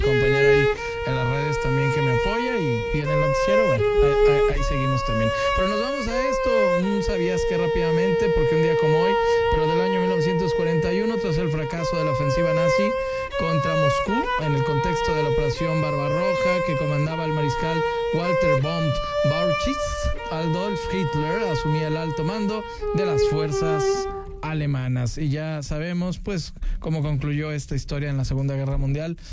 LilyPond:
\new Staff \with { instrumentName = "violin" } { \time 4/4 \tempo 4 = 79 gis'4 ais'2. | c''4 gis'4 cis''2 | c''4 ais'2.~ | ais'2.~ ais'8 c''8~ |
c''4. cis''4 ais'16 b'16 ais'4~ | ais'8 c''2 ais'4. | c''8 d''2 ais'4.~ | ais'2 gis'4 g'4 | }